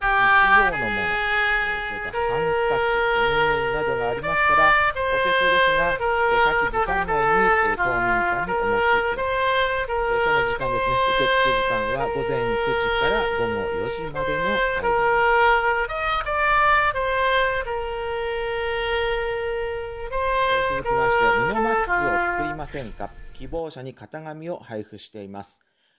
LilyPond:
\new Staff \with { instrumentName = "oboe" } { \time 4/4 \tempo 4 = 85 g'4 gis'2 ais'4~ | ais'2 d''4 c''4~ | c''8 ais'4 a'16 g'16 a'4 f'4 | ais'4 c''4 ais'4 c''4~ |
c''4 ais'2. | c''4 ais'4. dis''8 d''4 | c''4 ais'2.~ | ais'8 c''4 ais'4 a'8 f'4 | }